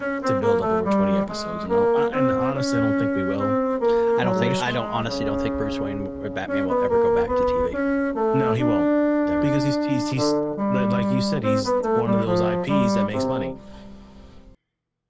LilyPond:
\new Staff \with { instrumentName = "bassoon" } { \time 4/4 \tempo 4 = 142 cis'8 c'8 ais8 a8 g4 gis4 | ais4 c'4 cis'2 | c'4 ais4 fis4 gis4 | cis2.~ cis16 cis'8 b16~ |
b16 ais4 b4 cis'4 a8.~ | a16 d'2.~ d'8. | d4 g2 c'8 b8 | a8 g8 f4 g4 c4 | }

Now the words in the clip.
to build up over twenty episodes. And I'll, and honestly, I don't think we will. I don't think Wish- I don't honestly don't think Bruce Wayne or Batman will ever go back to TV. No, he won't Never. because he's he's he's like like you said, he's one of those IPs that makes money.